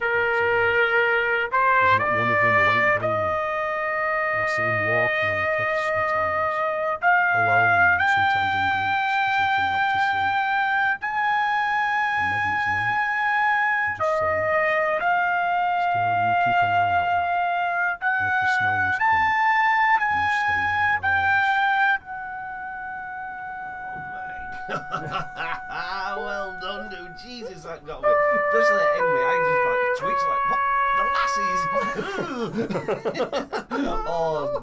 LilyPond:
\new Staff \with { instrumentName = "trumpet" } { \time 4/4 \tempo 4 = 60 ais'4. c''8 d''4 dis''4~ | dis''2. f''4 | g''2. gis''4~ | gis''2 dis''4 f''4~ |
f''2 fis''4 a''4 | gis''4 g''4 fis''2~ | fis''1 | d''4 b'4 cis''2 | }